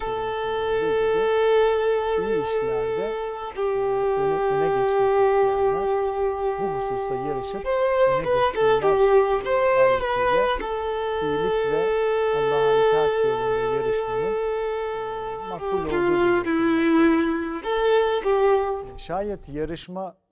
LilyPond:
\new Staff \with { instrumentName = "violin" } { \time 4/4 \tempo 4 = 102 a'1~ | a'2 g'2~ | g'1~ | g'4 c''4 b'8 a'8 g'4 |
c''4 b'4 a'2~ | a'1~ | a'2~ a'8 g'8 f'4 | e'2 a'4 g'4 | }